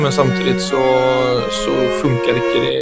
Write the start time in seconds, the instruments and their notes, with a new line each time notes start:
0.00 cello F#3, viola A#4, violin C#5 F#5
0.67 cello C#4, viola G#4, violin F5
1.36 cello G#3, violin C5 D#5
1.71 viola F#4
2.02 cello A#3, viola F4, violin A#4 C#5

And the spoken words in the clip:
men samtidig så, så funker ikke det